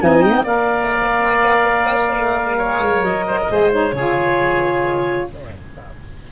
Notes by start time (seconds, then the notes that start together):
0.00 C4 D#4 D#5 G#5
0.21 G5
0.43 A#3 A#4 D5 F5
2.58 C#5
2.80 G#3
3.01 F#3 D#5
3.27 C5
3.42 G#4 A#4
3.50 G#3 C5
3.70 D#4 C#5
3.92 C#3 F4 G#4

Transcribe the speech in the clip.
So, yeah, yep. That, was my guess, especially earlier on when you said that um, the Beatles were an influence. So.